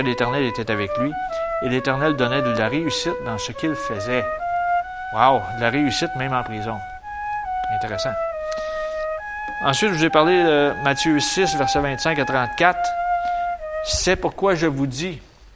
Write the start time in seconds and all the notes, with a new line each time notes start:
0.00 B4
0.65 C#5
0.86 D5
1.09 F#5
1.28 E5
1.75 C#5
2.17 D5
2.63 B4
3.53 C#5
3.94 D#5
4.38 F5
4.82 F#5
7.01 G#5
7.44 F#5
7.89 E5
8.32 D#5
9.18 G#5
10.08 G5
10.54 G#5
11.40 G5
11.85 G#5
12.70 F5
13.58 D#5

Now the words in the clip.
l'Éternel était avec lui, et l'Éternel donnait de la réussite dans ce qu'il faisait. Wow, de la réussite même en prison. Intéressant. Ensuite, je vous ai parlé de Matthieu 6, versets 25 à 34. C'est pourquoi je vous dis,